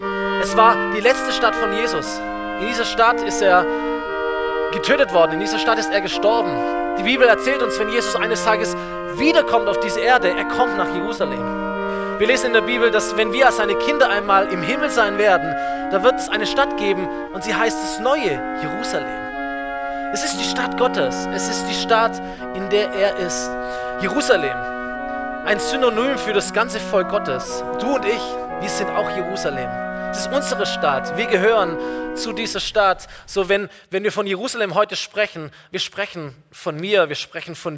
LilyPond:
<<
  \new Staff \with { instrumentName = "flute" } { \time 4/4 \tempo 4 = 59 d''4 dis''4 f''4. dis''8~ | dis''4 g''4 f''4 dis''4~ | dis''4 d''4 ais'4 dis''4~ | dis''4 d''4 dis''4 f''8 fis''8 |
gis''4 fis''2 f''4 | fis''2 dis''2~ | dis''2 cis''4 b'4 | cis''8 dis''16 e''16 dis''4 cis''8 b'4. | }
  \new Staff \with { instrumentName = "oboe" } { \time 4/4 ais'8 a'8 g'4 c''4 ais'4~ | ais'2 b'4 c''4~ | c''4 ais'4 f'4 ais'4 | c''4 ais'4 gis'2 |
ais'2 gis'2 | ais'2 fis'2~ | fis'2~ fis'8 e'8 dis'4 | gis'4 fis'2. | }
  \new Staff \with { instrumentName = "clarinet" } { \time 4/4 g'8 f'8 dis'2 d'4 | g'4 dis'4 f'4 g'4 | f'2 d'4 dis'8 g'8 | f'2 dis'4 cis'8 dis'8 |
f'4 dis'2 cis'4~ | cis'2 b2~ | b2~ b8 ais8 b4~ | b2 ais4 dis'4 | }
  \new Staff \with { instrumentName = "bassoon" } { \time 4/4 g4 c'8 ais8 gis4 ais4 | dis4 dis'4 d'4 c'4 | f4 ais4. gis8 g4 | a4 ais4 c'4 cis'4 |
d'4 dis'4 c'4 cis'4 | fis2 b,2~ | b,8 cis8 dis8 e8 fis4 b,4 | e4 fis2 b,4 | }
>>